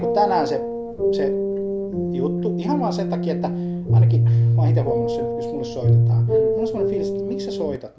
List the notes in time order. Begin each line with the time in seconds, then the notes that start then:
0.00 A#3
0.98 G3
1.92 F3
3.88 A#2
4.84 A#3
5.83 A#2
6.28 A3
6.75 G3